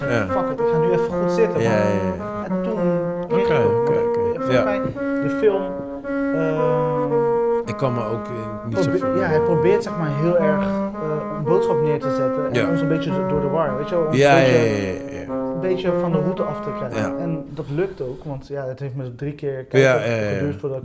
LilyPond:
\new Staff \with { instrumentName = "bassoon" } { \time 4/4 \tempo 4 = 110 cis'8 c'8 ais4 f4 fis4 | gis8 fis8 f4 ais2 | c'4 cis'4 cis4 cis'4 | b4 ais4 gis2 |
cis'8 c'8 ais4 gis4 g4 | gis4 ais4 c'4 cis'4 | fis4 gis4 cis2 | c4 f8 fis8 gis4 cis4 | }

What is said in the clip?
Ik zei, fuck it, ik ga nu even goed zitten. Man. En toen kreeg ik hem. Want, oké. eh, Volgens mij, de film, ehm, Ik kan me ook eh, niet probe- zoveel ja, hij meer- probeert zeg maar heel erg eh, een boodschap neer te zetten. En Ja. ons een beetje door de war, weet je wel? Ons Ja, een ja, beetje, ja, ja, ja. een beetje van de route af te krijgen. En dat lukt ook, want ja, het heeft me drie keer geduurd voordat ik...